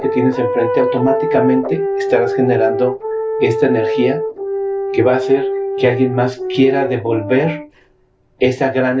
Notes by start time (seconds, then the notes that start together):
0.00 A4
0.32 B4
0.97 A4
1.65 G4
3.00 A4
4.36 G4
6.36 F#4
7.04 D4